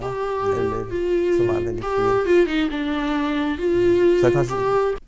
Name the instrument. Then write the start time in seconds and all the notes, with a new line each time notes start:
viola
0.01 G4
0.90 F4
1.82 G4
2.25 F4
2.46 D#4
2.70 D4
3.58 F4
4.49 G4